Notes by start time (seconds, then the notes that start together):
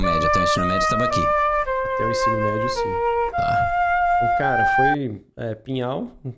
0.02 D5
0.57 D#5
1.09 D5
1.65 C5
2.75 A#4
3.32 F5
4.41 G5